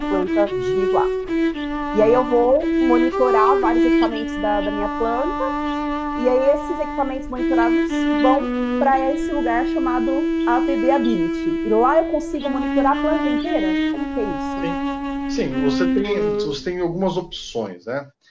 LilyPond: \new Staff \with { instrumentName = "viola" } { \time 4/4 \tempo 4 = 116 d'8 e'8 fis'4. e'8 d'4~ | d'4 e'4 g'4 e'4 | d'1~ | d'2~ d'16 e'4 d'8.~ |
d'16 b4 e'2~ e'8.~ | e'1 | cis'4 d'4 dis'4 cis'4~ | cis'2 c'4 gis4 | }